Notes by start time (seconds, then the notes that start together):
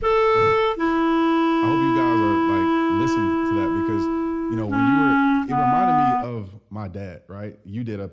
0.01 A4
0.76 E4
4.68 C#4
5.47 B3